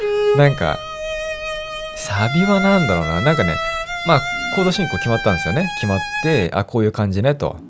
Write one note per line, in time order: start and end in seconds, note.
0.00 0.43 G#4
0.44 2.15 D#5
2.15 3.00 F5
3.00 3.86 E5
3.86 4.71 F5
4.73 5.59 G5
5.59 6.44 G#5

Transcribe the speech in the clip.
なんかサビは何だろうな。なんかねまあコード進行決まったんですよね。決まってあこういう感じねと。